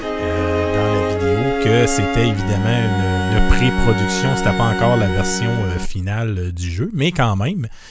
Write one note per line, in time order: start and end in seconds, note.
0.00 1.15 C4
0.00 1.18 D#4
0.00 2.36 G#4
0.00 1.18 D#5
1.15 2.33 C#4
1.15 5.86 C#4
1.15 2.35 F5
2.35 5.86 F#3
2.35 5.86 A#4
2.35 5.86 F#5